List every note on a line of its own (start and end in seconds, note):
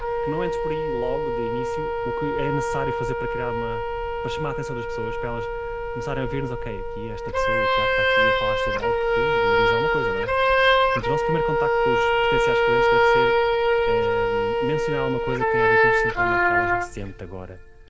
0.00 7.32 A#4
7.32 8.79 C5
8.81 10.26 A#4
10.26 11.00 C5
11.02 15.39 A#4
15.39 16.12 A4
16.15 16.88 F4